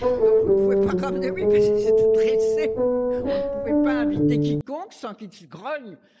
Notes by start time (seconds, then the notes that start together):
0.01 B3
0.19 A3
0.46 G3
0.91 F#3
1.40 G#3
1.83 A3
2.76 B3
3.24 C#4
3.67 D4
4.16 D3